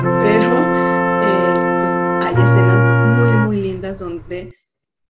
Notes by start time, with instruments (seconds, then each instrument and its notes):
0.00 tuba F3, trombone C4, horn F4, trumpet A4
2.32 tuba A#2, trombone C#4, trumpet A#4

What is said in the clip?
Pero eh, pues hay escenas muy, muy lindas donde